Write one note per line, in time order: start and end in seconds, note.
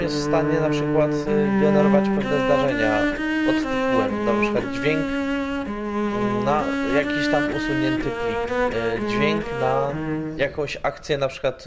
0.00 1.26 D3
1.26 2.21 G3
2.23 2.68 C4
2.68 3.16 D4
3.16 3.63 D#4
3.63 4.09 C4
4.09 4.56 G#3
4.63 5.66 C#4
5.66 6.59 G#3
6.59 7.03 C#4
7.03 7.50 D4
7.52 7.99 D#4
8.01 8.48 A#3
8.48 8.72 B3
8.72 8.95 A#3
8.98 9.41 G#3
9.41 9.88 A#3
9.91 10.38 D#3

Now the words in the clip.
jest w stanie na przykład e, generować pewne zdarzenia pod tytułem, na przykład dźwięk mm, na jakiś tam usunięty plik, dźwięk na jakąś akcję na przykład